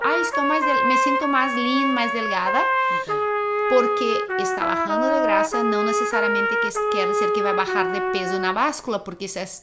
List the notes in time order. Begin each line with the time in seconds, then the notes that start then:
0.00 A#4
0.31 C#5
0.61 C5
1.21 C#5
2.45 C5
3.08 G#4
4.28 F#4
4.60 E4
4.88 D#4
5.51 G#4
6.11 A#4
6.75 G#4
7.66 F#4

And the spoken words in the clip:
ah, estou mais, me sinto mais lean, mais delgada. Porque está bajando de grasa, não necessariamente que quer dizer que vai bajar de peso na báscula, porque você